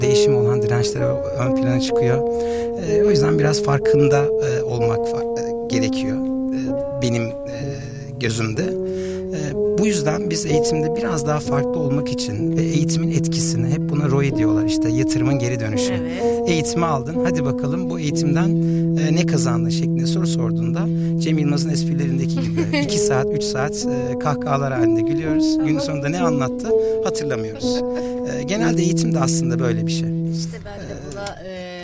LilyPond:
\new Staff \with { instrumentName = "tuba" } { \time 4/4 \tempo 4 = 63 gis4 cis'8 c'8 ais4 gis4 | a4 ais4 c'4 cis'4 | cis4 fis4 gis4 ais4 | b4 e2 dis'4 |
cis'8 b8 ais4 b4 e4~ | e1 | gis4 b4 e'8 dis'8 cis'8 b8 | a4 b4 e2 | }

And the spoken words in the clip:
Değişim olan dirençler ön plana çıkıyor. E, o yüzden biraz farkında e, olmak fa- e, gerekiyor. E, benim e, gözümde. E, bu yüzden biz eğitimde biraz daha farklı olmak için ve eğitimin etkisini hep buna ROI diyorlar işte yatırımın geri dönüşü. Evet. Eğitimi aldın hadi bakalım bu eğitimden e, ne kazandın şeklinde soru sorduğunda Cem Yılmaz'ın esprilerindeki gibi iki saat üç saat e, kahkahalar halinde gülüyoruz. Günün sonunda ne anlattı hatırlamıyoruz. e, genelde eğitim de aslında böyle bir şey. İşte ben de buna e,